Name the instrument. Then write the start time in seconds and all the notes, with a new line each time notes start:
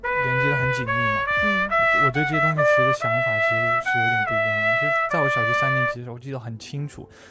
trumpet
0.03 B4
0.86 C#5
1.26 D5
1.70 E5
2.14 F#5
2.32 E5
2.56 D5
3.00 E5
3.85 F#5
4.26 E5
5.10 D5